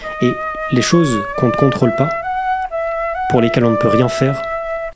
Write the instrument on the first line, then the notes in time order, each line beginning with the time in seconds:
flute
0.01 D#5
0.89 C#5
1.33 D5
1.80 E5
2.22 F#5
2.70 E5
3.14 F#5
3.36 E5
3.59 D5
4.01 E5